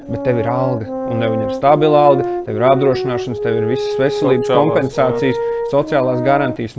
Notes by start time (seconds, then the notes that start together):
0.00 C#4
0.81 C4
1.65 F4
2.45 F#4
3.27 G#4
4.92 A#4
5.78 D#4